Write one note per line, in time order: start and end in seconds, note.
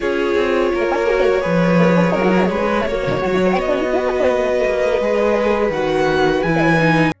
0.00 0.35 C#4
0.00 1.06 F4
0.00 0.72 G#4
0.00 3.58 C#5
0.35 0.70 C4
0.73 1.45 A#3
0.73 1.41 A#4
1.06 1.41 F#4
1.41 2.15 F3
1.41 2.84 G#4
1.41 2.12 B4
2.12 2.49 F#3
2.12 2.48 A#4
2.49 2.85 G#3
2.49 2.86 B4
2.85 3.21 A#3
2.85 5.01 F#4
2.85 3.93 C#5
3.24 3.56 F#3
3.56 4.63 B3
3.56 5.71 D#5
3.93 7.12 B4
4.64 4.99 A#3
4.99 5.69 G#3
4.99 5.72 G#4
5.69 6.41 D#3
5.69 6.44 F#4
5.69 6.43 F#5
6.43 7.12 E3
6.43 6.79 E4
6.43 7.12 G#5
6.79 7.12 D#4